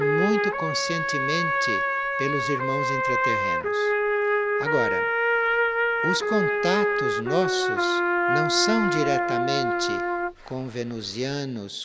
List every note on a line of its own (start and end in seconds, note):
0.00 0.52 G#4
0.52 2.59 C#5
2.59 3.63 C5
3.64 4.65 G#4
4.65 6.20 A#4
6.21 7.24 G#4
7.26 7.76 F#4
7.76 10.35 F4